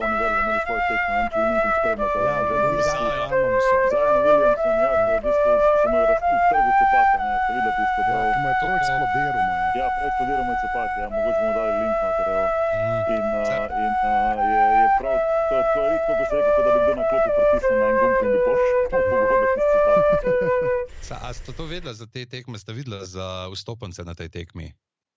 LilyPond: \new Staff \with { instrumentName = "flute" } { \time 4/4 \tempo 4 = 92 e''4 f''4 e''4 d''4~ | d''4 c''4 d''4 e''4 | d''4 e''8 f''8 g''4 fis''4~ | fis''1~ |
fis''4 e''2.~ | e''4 fis''4 g''4 e''4~ | e''4 d''4 e''8 d''8 c''4 | b'4 c''4 d''4 b'4 | }